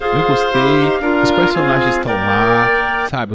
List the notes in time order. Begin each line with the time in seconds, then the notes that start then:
0.00 F4 G#4 C5 F5
0.52 E4 G4
0.80 D#4
1.00 D4 F4 A#4
1.53 C4 G#4
2.05 A#3 A#4 D5 G5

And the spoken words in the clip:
Eu gostei, os personagens estão lá, sabe?